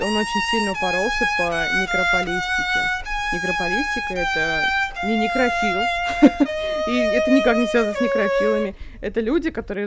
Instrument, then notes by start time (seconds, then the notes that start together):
violin
0.00 A#5
0.74 G#5
1.51 F#5
1.87 F5
2.26 F#5
3.05 G#5
4.15 G5
4.95 F5
6.45 D#5
7.94 C#5